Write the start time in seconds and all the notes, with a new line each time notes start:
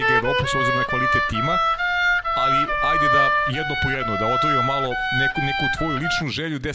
0.00 A4
0.23 B4
0.43 C#5
0.87 D5
1.33 E5
1.77 F5
2.24 E5
2.67 D5
3.53 F#5
3.99 E5
4.90 F#5
5.34 G5
5.77 E5
6.02 F5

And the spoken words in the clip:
igra Evropu s obzirom na kvalitet tima, ali ajde da jedno po jedno, da odvojimo malo neku, neku tvoju ličnu želju gde